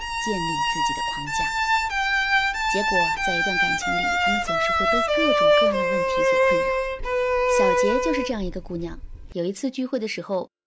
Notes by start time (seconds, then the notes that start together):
0.00 A#5
1.26 A5
1.89 G5
2.53 A5
3.16 G5
3.80 F5
4.46 E5
5.07 D5
5.71 C5
7.03 B4